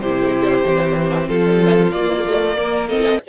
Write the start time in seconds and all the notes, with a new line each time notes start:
0.00 C3 E4 G4 C5
0.64 E3 C4
1.28 F3 F4 A4
1.91 A#3 D5
2.25 A3
2.56 A#3 A#4
2.88 C4 A4 D#5